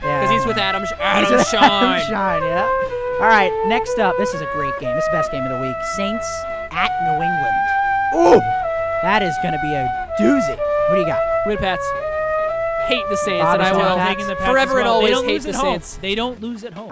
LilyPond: \new Staff \with { instrumentName = "flute" } { \time 4/4 \tempo 4 = 125 c''4 e''4 d''4 e''4~ | e''8 d''8 c''4 b'4 a'4 | b'4 cis''4 dis''4 e''4~ | e''2 fis''4 g''4~ |
g''4 fis''4 e''4 fis''4~ | fis''4 e''4 d''4 e''4 | cis''4 dis''4 e''4 d''4~ | d''4 cis''2 b'4 | }